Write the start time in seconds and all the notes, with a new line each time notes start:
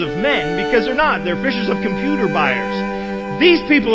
0.00 D4 A4 F#5
0.99 G3 B4 G5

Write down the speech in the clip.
of men because they're not. They're fishers of computer buyers. These people